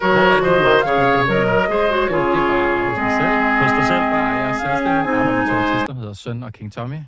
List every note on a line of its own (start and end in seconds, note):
0.00 0.39 F#3
0.00 0.84 F#4
0.00 0.41 A#4
0.00 0.42 C#5
0.39 0.60 F3
0.39 0.85 C5
0.39 0.81 D#5
0.64 0.85 D#3
0.81 1.27 C#3
0.81 1.26 G#4
0.81 1.46 C#5
0.81 1.23 F5
1.27 1.68 F#3
1.27 1.68 A#4
1.27 1.92 D#5
1.46 1.67 A#4
1.68 2.09 G#3
1.68 1.89 G#4
1.68 2.11 C5
1.90 2.11 F#4
1.90 2.96 C#5
2.09 2.93 C#3
2.09 2.95 F4
2.09 5.47 G#4
2.95 4.61 G#3
2.95 4.63 C4
2.95 4.58 D#5
4.58 5.03 C#4
4.58 5.04 C#4
4.58 4.79 F5
4.84 5.02 G5
5.02 5.44 C4
5.02 5.86 D#4
5.02 5.86 G#5
5.44 5.86 G#3
5.44 5.86 C5